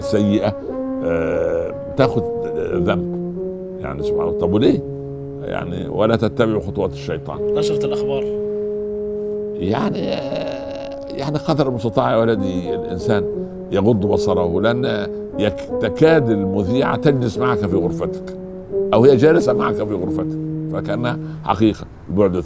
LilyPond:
\new Staff \with { instrumentName = "tuba" } { \time 4/4 \tempo 4 = 90 cis'4 c'4 cis'4 ais4 | f4 fis4 gis4 cis4~ | cis2. gis4~ | gis2. cis'4~ |
cis'2~ cis'8 c'8 ais8 gis8 | fis4 gis2 cis'8 b8 | ais4 b4 gis8 e8 fis4 | g4 gis4 dis2 | }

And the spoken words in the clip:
سيئة تاخذ ذنب يعني سبحان الله. طب وليه؟ يعني ولا تتبعوا خطوات الشيطان. نشرة الأخبار. يعني يعني قدر المستطاع يا ولدي الإنسان يغض بصره لأن تكاد المذيعة تجلس معك في غرفتك أو هي جالسة معك في غرفتك فكأنها حقيقة. البعد